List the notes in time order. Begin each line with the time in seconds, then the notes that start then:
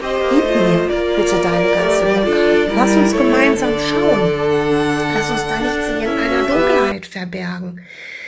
0.00 C4 G4 C5 D#5
0.20 A#3
0.41 A3 F4
0.88 A#3 A#4 D5
1.77 A3 G4
2.04 G3
2.22 D4 F4 A4
2.68 G3 E4 A#4
3.12 A3 A4 C#5
3.57 D3 D4 D5
4.49 F#5
5.59 D4
6.04 C#4 E4 E5
6.26 F#4
6.49 B3 G4 B4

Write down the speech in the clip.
gib mir bitte deine ganzen Blockaden. Lass uns gemeinsam schauen. Lass uns da nichts in irgendeiner Dunkelheit verbergen.